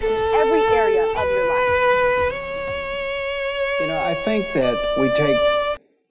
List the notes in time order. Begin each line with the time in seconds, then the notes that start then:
0.01 A4
1.15 B4
2.30 C#5
4.61 D5